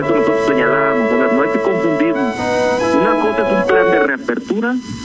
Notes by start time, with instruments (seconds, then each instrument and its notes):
0.00 tuba A3, trombone E4, horn C#5, trumpet E5
2.14 trumpet F#5
2.36 tuba B3, trombone D#4, horn B4
2.79 tuba E4, trombone E4, trumpet G#5
3.01 tuba D#4
3.22 tuba C#4, horn C#5
3.45 tuba B3
3.66 tuba A3, trombone F#4, trumpet F#5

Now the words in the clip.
eso nosotros señalábamos, a ver, no hay que confundirnos. Una cosa es un plan de reapertura